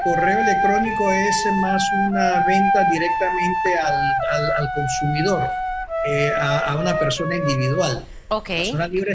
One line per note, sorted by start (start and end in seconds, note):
0.00 0.83 G5
0.83 1.67 A5
1.67 2.09 G5
2.11 2.31 F5
2.31 2.94 G5
2.94 3.77 A5
3.77 4.19 G5
4.19 4.60 E5
4.60 5.86 F#5
5.87 6.71 E5
6.73 7.15 D#5
7.15 7.99 C#5